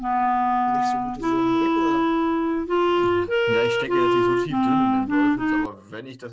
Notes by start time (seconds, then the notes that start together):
0.00 B3
1.19 E4
2.67 F4
3.27 A#4
3.87 F4
4.49 C4
5.07 D4
5.36 D#4